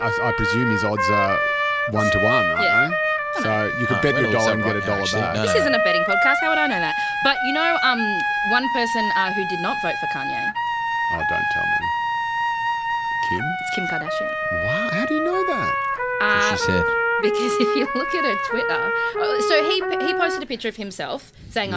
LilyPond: \new Staff \with { instrumentName = "trumpet" } { \time 4/4 \tempo 4 = 94 ais'4. c''8 d''4 dis''4 | f''8 dis''8 d''2.~ | d''8 dis''4 f''8 fis''8 gis''4 fis''8~ | fis''8 gis''4 ais''4 gis''4.~ |
gis''8 ais''4 gis''4 ais''4.~ | ais''4 fis''4 dis''2 | cis''4 b'4 ais'4 gis'4 | cis''4 ais'4 gis'4 fis'4 | }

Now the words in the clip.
I, I presume his odds are one to one, aren't Yeah. they? So you could Oh, bet your dollar and right get a dollar actually. back. No, This no, isn't a betting podcast. How would I know that? But you know, um, one person uh, who did not vote for Kanye, Oh, don't tell me. Kim? it's Kim Kardashian. Wow, how do you know that? Uh, she said. Because if you look at her Twitter, uh, so he he posted a picture of himself saying Hmm.